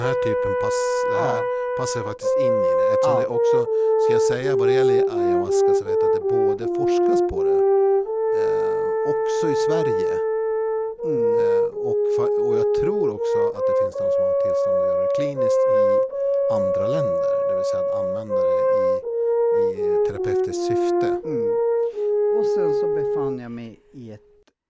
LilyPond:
\new Staff \with { instrumentName = "horn" } { \time 4/4 \tempo 4 = 82 b'2. c''4~ | c''8 ais'8 a'4 g'4 f'8 g'8 | a'8 g'8 f'4 g'4 a'4~ | a'2. ais'4 |
gis'2 ais'8 c''8 cis''4~ | cis''4 c''4 cis''2~ | cis''4 c''4 ais'4 gis'8 fis'8 | f'4 ais'4 gis'2 | }